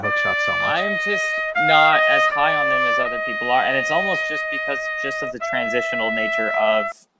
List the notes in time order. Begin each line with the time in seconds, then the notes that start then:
0.02 D5
0.77 D#5
1.55 F5
1.92 D#5
2.30 D5
3.04 D#5
5.40 E5